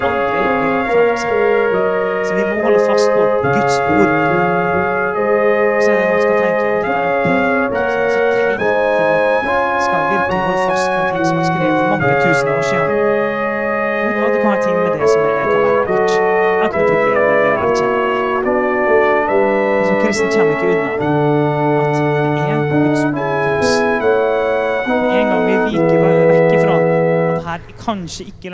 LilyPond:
<<
  \new Staff \with { instrumentName = "trumpet" } { \time 4/4 \tempo 4 = 70 f''2 dis''2 | f''2 dis''2 | f''4 fis''4 gis''2 | ais''8 gis''8 fis''4 f''8 e''8 dis''4~ |
dis''4. cis''4 dis''4 e''8 | d''8 cis''4 d''4 e''4.~ | e''8 fis''2~ fis''8 gis''4 | fis''2 e''2 | }
  \new Staff \with { instrumentName = "horn" } { \time 4/4 cis''2. c''4 | cis''2 c''2 | cis''2 c''4 cis''4~ | cis''4. c''8 cis''2~ |
cis''8 c''4 cis''8 b'8 a'4 b'8~ | b'8 fis'2 b'4 a'8~ | a'2. gis'4 | cis''4 b'8 a'8 gis'2 | }
  \new Staff \with { instrumentName = "trombone" } { \time 4/4 gis'4 ais'2 gis'4~ | gis'1~ | gis'4 ais'4 dis'4 f'4 | fis'2 gis'2~ |
gis'4. e'4 fis'4 e'8~ | e'4. d'2 cis'8~ | cis'8 d'2 dis'8 e'4~ | e'4 dis'4 b2 | }
  \new Staff \with { instrumentName = "tuba" } { \time 4/4 cis'8 c'8 ais8 gis8 fis4 gis4 | cis8 dis8 f8 fis8 gis2 | cis'8 c'8 ais4 gis4 cis'4 | fis4 e8 dis8 cis4 gis4~ |
gis4. a8 gis8 fis4 gis8~ | gis8 ais4 b8 a8 g4 a8~ | a8 d2 d'8 cis'8 b8 | a4 b4 e2 | }
>>